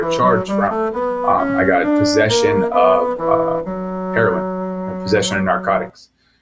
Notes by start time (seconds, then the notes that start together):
0.01 E3
0.22 F#3
0.47 G3
0.68 A3
0.92 B3
1.35 C#4
1.82 D4
2.28 A#3
2.71 B3
3.17 E3
3.64 F#3